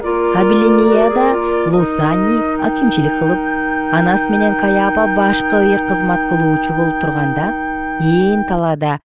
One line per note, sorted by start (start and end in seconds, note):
0.00 1.75 A#3
0.00 0.87 F4
0.00 8.57 A#4
0.00 1.71 D5
0.87 1.08 F#4
1.08 1.29 G#4
1.30 1.73 F4
1.71 8.59 D#3
1.71 8.59 D#4
1.71 2.57 D#5
2.57 8.57 G5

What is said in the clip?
абиленияда лусани акимчилик кылып анасы менен каяапа башкы ыйык кызмат кылуучу болуп турганда ээн талаада